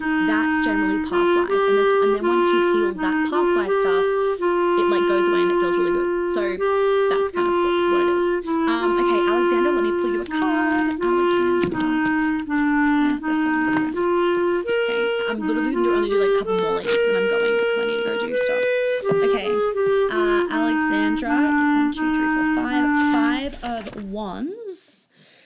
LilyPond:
\new Staff \with { instrumentName = "clarinet" } { \time 4/4 \tempo 4 = 82 dis'4. f'8 g'4 f'4 | dis'8 f'8 g'4 f'2~ | f'4 g'4 f'4. e'8 | f'2 dis'4 f'4 |
dis'4 d'4 dis'4 f'4 | ais'4 dis'8 f'8 g'8 a'8 ais'4~ | ais'4 b'4 g'8 gis'8 g'8 f'8 | dis'4 d'4 dis'4 d'4 | }